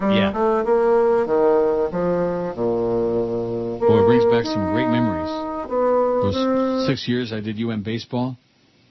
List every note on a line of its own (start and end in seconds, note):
0.00 0.32 G3
0.32 0.64 A3
0.65 1.26 A#3
1.26 1.89 D#3
1.91 2.54 F3
2.54 3.79 A#2
3.79 4.42 A#3
4.42 5.68 D#4
5.68 6.31 B3
6.31 6.94 C4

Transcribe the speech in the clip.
Yeah. Boy, it brings back some great memories. Those six years I did UM baseball.